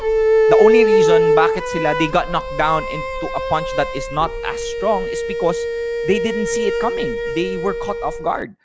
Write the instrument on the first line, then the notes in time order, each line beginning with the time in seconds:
viola
0.00 A4
1.57 B4
2.09 C5
4.23 A#4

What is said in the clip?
The only reason bakit sila they got knocked down into a punch that is not as strong is because they didn't see it coming. They were caught off guard.